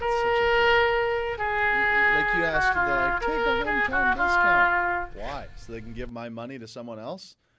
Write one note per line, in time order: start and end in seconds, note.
0.00 1.38 A#4
1.38 2.52 G#4
2.52 2.74 F#4
2.74 3.20 F4
3.20 3.65 A#4
3.65 3.88 G#4
3.91 4.14 F#4
4.17 5.09 F4